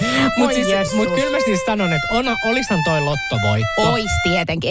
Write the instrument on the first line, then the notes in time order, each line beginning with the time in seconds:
violin
0.00 E5
0.48 D5
0.88 C5
1.78 F5
2.23 G5
2.66 A5
3.13 G5
3.34 F5
3.60 E5
4.04 F5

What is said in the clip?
Mut, Voi siis, mut kyllä mä siis sanon, että on, toi lottovoitto. Ois tietenkin.